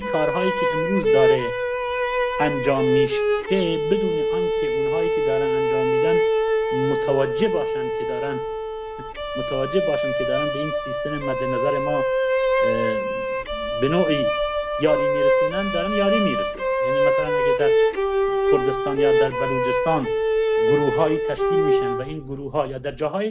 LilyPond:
\new Staff \with { instrumentName = "violin" } { \time 4/4 \tempo 4 = 87 b'4. a'8 b'2 | a'8 gis'8 a'2.~ | a'1~ | a'4~ a'16 d''2~ d''8.~ |
d''16 c''2.~ c''16 d''8~ | d''4. c''4 d''4. | c''4 b'8 a'8 g'4. a'8 | b'4 a'2 g'4 | }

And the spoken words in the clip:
کارهایی که امروز داره انجام میشه بدون آنکه اونهایی که دارن انجام میدن متوجه باشن که دارن متوجه باشن که دارن به این سیستم مد نظر ما به نوعی یاری میرسونن دارن یاری میرسونن. یعنی مثلا اگه در کردستان یا در بلوچستان گروه تشکیل میشن و این گروه ها یا در جاهای